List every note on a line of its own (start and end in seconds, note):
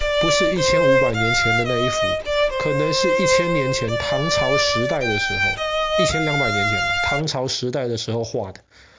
0.00 0.55 D5
0.57 1.12 C5
1.14 1.65 F5
1.65 2.20 D#5
2.25 2.50 D5
2.50 3.87 C5
3.87 4.98 D5
5.01 5.56 G5
5.57 6.10 D#5
6.10 7.21 F5